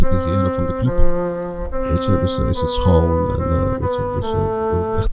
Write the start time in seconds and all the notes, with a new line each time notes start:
0.02 C4
0.85 F3
1.70 C4
2.54 B3
3.38 C4
3.80 B3
4.21 A3